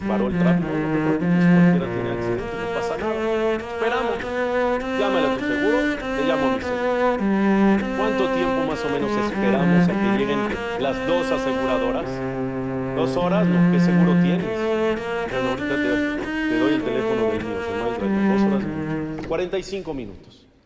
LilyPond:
\new Staff \with { instrumentName = "cello" } { \time 4/4 \tempo 4 = 100 g8 f8 dis4 f4 ais,4 | ais4 a4 ais4 b4 | c'4 d'4 c'4 b4 | g4 c'4. ais8 gis8 g8 |
f8 g8 gis8 ais8 c'2 | c2 f2 | a4 ais8 c'8 d'4 dis'4 | a4 ais4 g4 dis4 | }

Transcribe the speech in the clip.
paró el tráfico. No, no te preocupes, cualquiera tiene accidentes, no pasa nada. Esperamos. Llámale a tu seguro, le llamo a mi seguro. ¿Cuánto tiempo más o menos esperamos a que lleguen las dos aseguradoras? ¿Dos horas? No, ¿qué seguro tienes? ahorita te, doy el teléfono del mío, Shema Israel. No, dos horas es mucho. 45 minutos.